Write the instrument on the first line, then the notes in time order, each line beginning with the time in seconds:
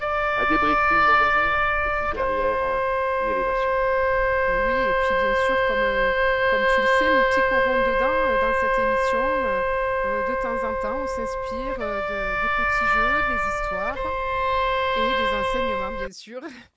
oboe
0.00 D5
2.15 C5
11.79 D5
13.94 C5